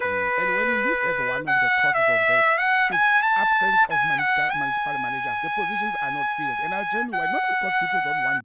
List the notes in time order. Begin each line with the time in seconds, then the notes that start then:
0.00 B4
1.46 F#5
1.94 E5
2.58 F#5
2.91 G#5
3.22 A5
3.90 G#5
4.18 F#5
4.50 G#5
7.11 F#5